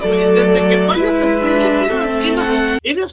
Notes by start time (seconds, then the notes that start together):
0.00 F#3 A3 A4 D5
0.93 G#3 E4 B4 E5
1.41 D4
1.87 A3 C4 A4
2.37 F#5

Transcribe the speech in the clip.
güey, desde que fallas el pinche tiro de esquina, eres